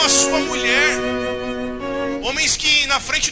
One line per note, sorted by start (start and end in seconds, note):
0.00 0.45 A#3
0.00 0.47 C#4
0.00 2.26 F#4
0.00 0.44 C#5
0.44 1.79 B3
0.44 1.81 B3
0.44 1.78 D#5
1.79 2.25 A#3
1.79 2.24 C#4
1.79 2.24 C#5